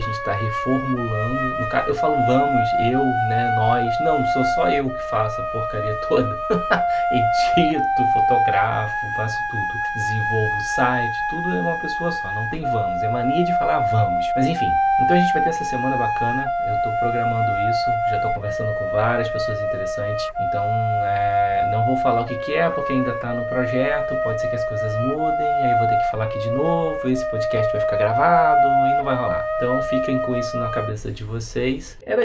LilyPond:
\new Staff \with { instrumentName = "flute" } { \time 4/4 \tempo 4 = 62 cis''4 dis''4 f''4 fis''4 | f''4 dis''2 f''4 | g''4 gis''2.~ | gis''4 f''2 g''4 |
gis''4 f''2 dis''4~ | dis''4 f''2 cis''4 | dis''2 f''4 cis''4 | dis''4 f''4 dis''2 | }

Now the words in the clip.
gente está reformulando. No caso, eu falo vamos, eu, né, nós. Não, sou só eu que faço a porcaria toda. Edito, fotografo, faço tudo. Desenvolvo o site, tudo é uma pessoa só. Não tem vamos. É mania de falar vamos. Mas enfim, então a gente vai ter essa semana bacana. Eu estou programando isso. Já estou conversando com várias pessoas interessantes. Então é é, não vou falar o que, que é, porque ainda está no projeto, pode ser que as coisas mudem, aí vou ter que falar aqui de novo, esse podcast vai ficar gravado e não vai rolar. Então fiquem com isso na cabeça de vocês. Era